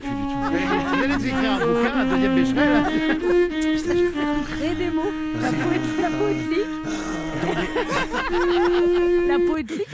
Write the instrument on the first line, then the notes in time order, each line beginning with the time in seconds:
viola
0.03 C#4
1.28 C4
1.59 A#3
1.91 C4
2.55 D4
2.86 D#4
3.20 F4
3.50 D#4
3.84 F4
4.13 D4
4.47 D#4
8.28 F4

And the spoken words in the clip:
plus du tout. Vous allez écrire un bouquin, un deuxième Becherel Je- Créer des mots. La, poétique, la poétique. la poétique